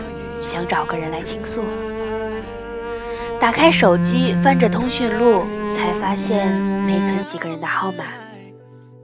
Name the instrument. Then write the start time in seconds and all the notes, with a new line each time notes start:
cello
0.00 A#3
1.23 A3
2.42 A#3
3.60 F3
4.83 A#3
5.41 G#3
6.06 G3